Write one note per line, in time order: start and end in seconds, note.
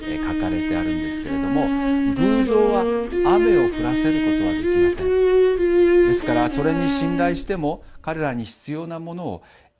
0.00 1.24 D#4
1.27 2.16 C#4
2.16 2.46 C4
2.46 3.08 A#3
3.12 3.72 F4
3.72 4.63 D#4
4.63 4.94 F4
4.98 5.57 F#4
5.57 6.19 F4
6.22 6.50 D#4
6.50 7.43 C#4